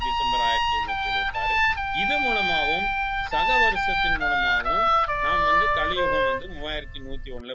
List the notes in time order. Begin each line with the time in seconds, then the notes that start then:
0.00 A#5
0.87 G5
1.33 A5
1.76 G5
3.30 A5
3.75 G5
4.19 F5
4.64 E5
5.07 D5
5.95 C5